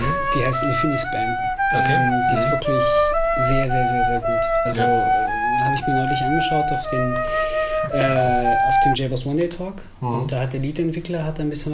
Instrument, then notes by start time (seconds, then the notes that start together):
flute
0.00 C#5
0.52 E5
1.04 F#5
1.57 G5
2.09 F#5
2.35 E5
2.64 D5
3.13 E5
3.67 F#5
4.21 E5
4.76 F#5
5.27 G#5
5.80 F#5
6.83 D#5
7.90 E5
8.15 F#5
8.43 G5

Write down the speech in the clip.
die heißt Infinispan. Okay. Ähm, die ist wirklich sehr, sehr, sehr, sehr gut. Also äh, habe ich mir neulich angeschaut auf den äh, auf dem JBoss One Day Talk und da hat der Lead-Entwickler hat ein bisschen